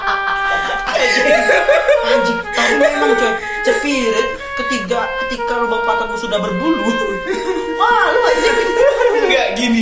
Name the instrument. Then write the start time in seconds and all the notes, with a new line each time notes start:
oboe
0.00 G4
1.00 G#4
1.95 A#4
2.43 G#4
2.91 G4
3.41 G#4
3.89 C5
4.38 C#5
4.89 C5
5.37 A#4
6.34 C5
7.31 A#4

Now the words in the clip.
Anjing, tapi memang coy, cepirit ketiga ketika lubang pantatmu sudah berbulu. Malu anjing. Enggak gini